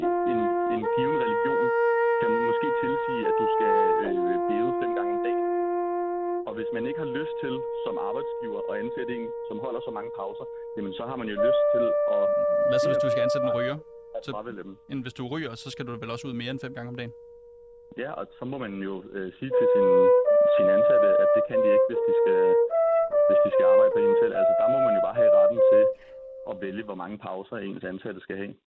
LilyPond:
\new Staff \with { instrumentName = "horn" } { \time 4/4 \tempo 4 = 74 f'4 ais'2. | a'4 f'2. | ais'1~ | ais'2 d''2~ |
d''4 ais'2.~ | ais'1 | b'4 d''4. c''8 ais'4 | e''8 d''8 c''8 ais'8 e''4 d''8 c''8 | }